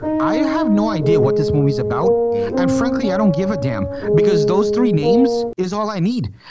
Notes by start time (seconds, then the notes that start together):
0.01 D#4
1.00 G#3
2.00 A#3
2.52 C4
3.01 C#4
4.01 G#3
5.02 A#3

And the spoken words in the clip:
I have no idea what this movie's about, and frankly, I don't give a damn because those three names is all I need.